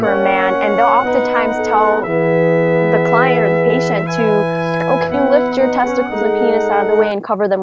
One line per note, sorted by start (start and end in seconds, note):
0.00 1.02 A#3
0.00 1.03 C#4
0.00 1.03 C#5
0.00 2.03 F#5
1.03 2.04 B3
1.03 2.06 D#4
1.03 1.54 B4
1.56 2.03 A4
2.03 5.10 E3
2.03 4.05 B3
2.03 4.07 G#4
2.03 4.06 E5
4.05 5.57 E4
4.05 6.11 B4
4.05 5.08 G#5
5.10 6.10 B3
5.10 7.12 F#5
5.58 5.84 D#4
5.85 6.10 C#4
6.10 7.12 G#3
6.10 7.11 D#4
6.10 7.12 A4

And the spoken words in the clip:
for a man, and they'll oftentimes tell the client or the patient to, oh, can you lift your testicles and penis out of the way and cover them